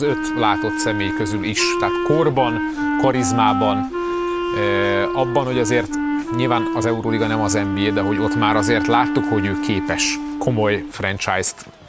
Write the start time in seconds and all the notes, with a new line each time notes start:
0.02 D#4
1.55 F4
2.34 D#4
2.73 D4
3.12 C4
3.90 F4
5.46 D#4
5.86 D4
6.23 E4
7.02 D4